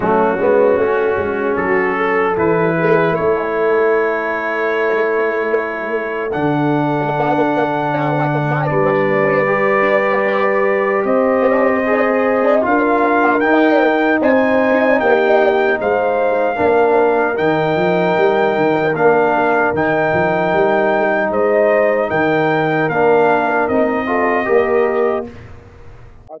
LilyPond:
<<
  \new Staff \with { instrumentName = "trumpet" } { \time 4/4 \tempo 4 = 76 fis'2 a'4 b'4 | cis''1 | fis''2. d''4~ | d''2 dis''2 |
f''4 g''4 gis''4 g''4 | f''2 g''2 | f''4 g''2 dis''4 | g''4 f''4 dis''2 | }
  \new Staff \with { instrumentName = "horn" } { \time 4/4 cis'2 fis'8 a'4 gis'8 | a'1~ | a'2. b'4~ | b'2 c''2 |
ais'2 c''4 g'4 | c''4 ais'2.~ | ais'2. c''4 | ais'2~ ais'8 a'8 ais'4 | }
  \new Staff \with { instrumentName = "trombone" } { \time 4/4 a8 b8 cis'2 e'4~ | e'1 | d'1 | g'2. gis'4 |
f'4 dis'2.~ | dis'4 d'4 dis'2 | d'4 dis'2.~ | dis'4 d'4 dis'8 f'8 g'4 | }
  \new Staff \with { instrumentName = "tuba" } { \time 4/4 fis8 gis8 a8 gis8 fis4 e4 | a1 | d2. g4~ | g2 c'2 |
d'4 dis'4 c'4 ais4 | gis4 ais4 dis8 f8 g8 dis8 | ais4 dis8 f8 g4 gis4 | dis4 ais4 c'4 ais4 | }
>>